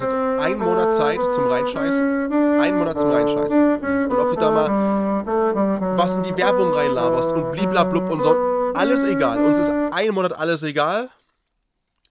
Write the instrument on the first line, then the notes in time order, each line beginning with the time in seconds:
bassoon
0.00 C4
0.59 A3
1.14 B3
1.73 C#4
2.29 D4
2.94 D3
3.48 D4
3.81 C#4
4.08 B3
4.35 A3
4.65 G3
5.25 A3
5.53 G3
5.79 F#3
6.39 B3
6.96 E3
7.56 F#3
8.16 B3
8.74 C#4
9.33 D4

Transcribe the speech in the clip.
jetzt einen Monat Zeit zum Reinscheißen. Einen Monat zum Reinscheißen. Ja. Und ob du da mal was in die Werbung reinlaberst und bliblablub und so, alles egal. Uns ist ein Monat alles egal.